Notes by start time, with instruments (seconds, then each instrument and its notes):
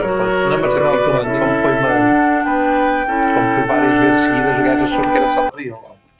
0.00 bassoon F#3, clarinet F#4, oboe A#4, flute C#5
0.61 bassoon B3, oboe B4, flute D5
1.21 bassoon C#4, clarinet E4, oboe A4, flute E5
1.82 bassoon D4, clarinet D4, flute F#5
2.43 bassoon B3, oboe B4, flute G5
3.06 bassoon C#4, clarinet E4, oboe A4
3.65 clarinet D4, bassoon D4, flute F#5
4.89 bassoon B3, oboe B4, flute G5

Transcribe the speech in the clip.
pode ser. Não, mas aqui, como, Crowdfunding. como foi uma. Como foi várias vezes seguidas, o gajo achou que era só pedir.